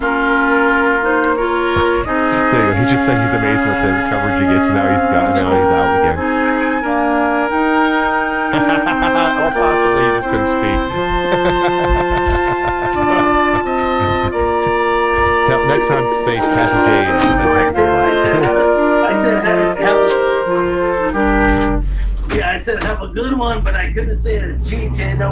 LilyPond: <<
  \new Staff \with { instrumentName = "flute" } { \time 4/4 \tempo 4 = 88 ais'4. c''8 cis''4 dis''4 | f''2~ f''8 dis''8 f''4 | g''4 gis''2 g''4~ | g''1 |
a''1~ | a''4 ais''2. | g''2 f''8 dis''8 d''4 | dis''4 d''8 c''4. ais'4 | }
  \new Staff \with { instrumentName = "oboe" } { \time 4/4 f'2 ais'4 gis'4~ | gis'1 | ais'4 gis'4 ais'2~ | ais'4 c''4 d''4 c''4~ |
c''2. d''4 | dis''4 d''2. | ais'4 dis''8 d''8 c''4 ais'4~ | ais'8 a'8 ais'4. a'8 g'4 | }
  \new Staff \with { instrumentName = "clarinet" } { \time 4/4 cis'4. dis'8 f'4 dis'4 | cis'1~ | cis'4 dis'4 ais4 dis'4~ | dis'2 f'4 e'4 |
f'1~ | f'1 | dis'8 f'8 dis'4 f'2 | dis'8 f'8 g'4 f'8. dis'16 d'4 | }
  \new Staff \with { instrumentName = "bassoon" } { \time 4/4 ais2. c'4 | cis'4 cis4 cis'4 c'4 | ais4 c'4 d'4 dis'4~ | dis'8 d'8 c'4 ais4 c'4 |
f2 f'4 d'4 | c'4 ais2. | dis'8 d'8 c'8 ais8 a4 ais8 d'8 | g8 f8 dis4 f4 g4 | }
>>